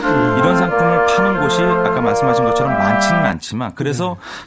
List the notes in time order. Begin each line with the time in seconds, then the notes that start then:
0.00 A3 D4 F4 C5
0.34 C4
0.68 A#3 D5
1.33 F3 A3 C5
2.00 A#3 D5
2.65 G3 G4 E5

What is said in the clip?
예. 이런 상품을 파는 곳이 아까 말씀하신 것처럼 많지는 않지만 그래서 네.